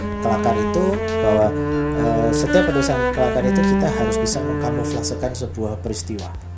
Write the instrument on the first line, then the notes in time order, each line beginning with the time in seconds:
cello
0.00 G#3
0.95 A3
1.42 D3
2.47 D4
2.70 C#4
2.90 B3
3.15 A3
3.41 G3
3.86 A3
4.32 D3